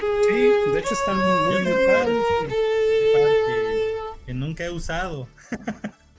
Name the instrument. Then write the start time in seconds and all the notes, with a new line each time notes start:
violin
0.00 G#4
0.83 C#5
1.64 C5
2.04 A#4
2.49 A4